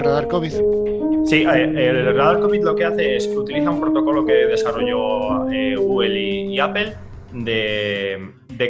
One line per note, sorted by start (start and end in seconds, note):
0.00 0.50 A#3
0.52 1.00 G#3
1.00 1.50 D#4
1.50 2.00 D#3
2.01 3.51 G#3
3.52 3.77 D4
3.77 4.25 D#4
4.25 4.75 A3
4.78 5.28 B3
5.28 5.75 C4
5.75 6.75 G3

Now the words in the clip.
radar COVID? Sí, el radar COVID lo que hace es utiliza un protocolo que desarrolló eh, Google y, Apple de,